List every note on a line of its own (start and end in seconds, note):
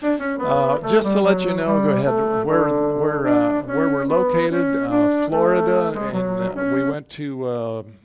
0.02 0.18 D4
0.18 0.38 C#4
0.38 0.79 B3
0.83 1.03 A3
1.03 1.22 G3
1.22 1.63 F#3
1.66 2.04 G3
2.04 2.45 A3
2.47 3.22 D3
3.22 3.63 D4
3.67 4.07 C#4
4.07 4.48 B3
4.51 4.89 C#4
4.89 5.30 D4
5.31 5.92 A3
5.94 6.12 G#3
6.12 6.53 F#3
6.54 6.94 C#4